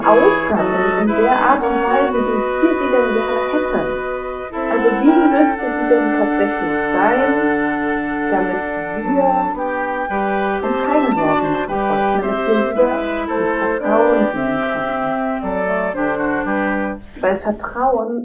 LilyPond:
<<
  \new Staff \with { instrumentName = "flute" } { \time 4/4 \tempo 4 = 113 cis''4 dis''4 e''8 gis''8 fis''4 | dis''1~ | dis''8 e''8 fis''8 g''4 fis''4.~ | fis''1~ |
fis''4 a''4 g''2 | a''2 g''4 e''4~ | e''4 c''4 d''4 e''4~ | e''4 d''4 c''4 b'4 | }
  \new Staff \with { instrumentName = "oboe" } { \time 4/4 gis'4 a'4 b'4 cis''4 | b'1~ | b'8 a'4 ais'8 a'2~ | a'1~ |
a'2 g'4 b'4 | c''8 e''8 d''8 c''8 b'4 c''4 | b'4 a'4 g'2~ | g'4 a'4 g'8 fis'8 g'4 | }
  \new Staff \with { instrumentName = "clarinet" } { \time 4/4 e'4 fis'4 e'8 dis'8 cis'8 fis'8~ | fis'1~ | fis'8 e'2 d'4.~ | d'1~ |
d'2. g'4~ | g'4 fis'4 g'2 | e'2 d'4 c'4~ | c'4. a8 d'2 | }
  \new Staff \with { instrumentName = "bassoon" } { \time 4/4 e4 fis4 gis4 ais4 | b1~ | b8 c'4 cis'4 d'4.~ | d'8 d2.~ d8 |
d'4 fis4 b4 g4 | c'4 d'4 g4 c'4 | gis4 a4 b4 c'4~ | c'4 fis4 d4 g4 | }
>>